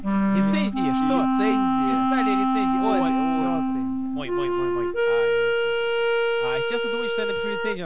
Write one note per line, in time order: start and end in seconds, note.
0.00 0.71 G3
0.72 4.24 C4
4.24 4.93 F4
4.93 7.76 A#4